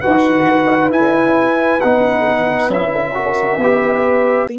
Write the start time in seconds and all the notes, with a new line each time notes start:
0.00 D#4 F#4 B4 F#5
0.89 E4 G#5
1.80 B3 D#4 F#5
2.69 C#4 E4 E5
3.13 F#4 A#4
3.57 B3 G4 B4